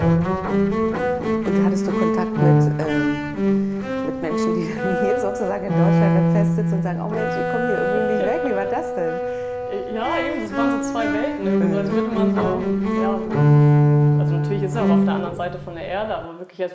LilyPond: \new Staff \with { instrumentName = "double bass" } { \time 4/4 \tempo 4 = 126 e8 fis8 g8 a8 b8 a8 g4 | a4 d4 d'4 g4 | c'4 a4 b2 | e2. b4~ |
b1~ | b4 e'4 cis'4 d'4 | g4 a8 g8 fis8 g8 a4 | d2. g4 | }